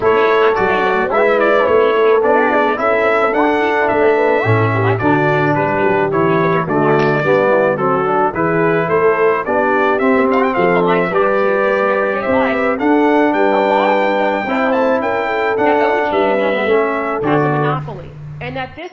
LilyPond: <<
  \new Staff \with { instrumentName = "trumpet" } { \time 4/4 \tempo 4 = 108 cis''4 d''4 e''8 d''8 cis''4 | d''4 e''4 fis''4 e''4~ | e''4 d''4 b'4 cis''4 | d''2 a'4 b'4 |
c''4 d''4 e''8 f''16 g''16 f''8 e''8 | d''2 e''4 fis''4 | g''2~ g''8 a''8 g''4 | fis''4 e''2 d''4 | }
  \new Staff \with { instrumentName = "horn" } { \time 4/4 a'2 b'4. a'8~ | a'8 gis'8 a'2~ a'8 b'8 | a'8 g'8 fis'4 g'2 | fis'4 d'8 e'8 fis'4 gis'4 |
a'4 g'2 a'4 | b'2 c''8 b'8 a'4 | b'2 c''4 ais'8 a'8~ | a'4 b'4 a'2 | }
  \new Staff \with { instrumentName = "trombone" } { \time 4/4 e'4 fis'4 e'2 | d'4 e'4 d'2 | cis'4 d'2 e'4 | a4 b4 c'8 d'8 e'4~ |
e'4 d'4 c'2 | g'2. d'4~ | d'2 e'2 | d'4. cis'16 b16 cis'4 fis'4 | }
  \new Staff \with { instrumentName = "tuba" } { \time 4/4 a4 fis4 gis4 a4 | b4 cis'4 d'4 a4 | a,4 d4 g8 fis8 e4 | d4 g4 fis4 e4 |
a4 b4 c'4 f4 | g2 c'4 d'4 | g2 c'4 cis'4 | d'4 g4 a4 d4 | }
>>